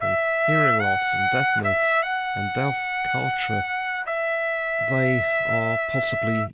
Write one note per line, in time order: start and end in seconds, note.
0.00 0.80 E5
0.80 1.61 F#5
1.63 2.02 E5
2.02 4.05 F#5
4.06 6.49 E5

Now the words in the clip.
and hearing loss and deafness and deaf culture, they are possibly